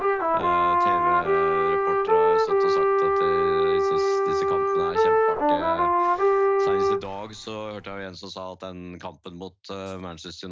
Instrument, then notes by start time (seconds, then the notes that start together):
trombone
0.00 G4
0.20 E4
0.41 F4
1.24 G4
2.07 A4
2.48 G4
4.94 A4
5.39 D4
5.60 E4
5.77 F4
6.18 G4